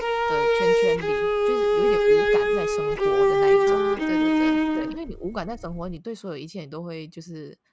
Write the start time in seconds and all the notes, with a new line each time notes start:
0.00 A#4
1.01 G#4
2.98 G4
3.98 D#4